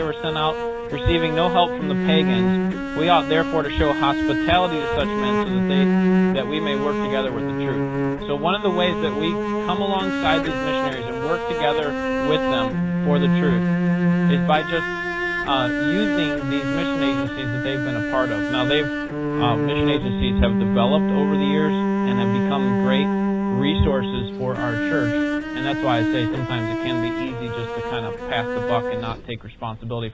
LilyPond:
\new Staff \with { instrumentName = "cello" } { \time 4/4 \tempo 4 = 66 ais4 b4 fis4 cis'4 | dis'4 ais8 gis8 fis4 gis4 | cis4 gis2 cis'8 c'8 | ais4 c'4 f2 |
f'4 d'4 cis'4 d'4~ | d'4 d4 g2~ | g2. d'4 | dis'4 e'4 ais4 b4 | }